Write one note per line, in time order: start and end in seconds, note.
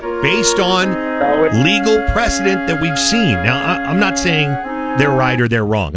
0.00 0.78 A#3
0.00 0.78 F4
0.00 0.78 A#4
0.00 0.77 C#5
0.78 1.51 C4
0.78 1.55 D#4
0.78 5.39 G#4
0.78 1.54 D#5
1.51 3.05 C#4
1.51 4.63 C#4
1.51 4.24 F5
3.10 3.87 C#3
3.87 4.62 C#4
4.26 4.63 F#5
4.62 5.39 C4
4.62 5.39 D#4
4.62 5.39 G#5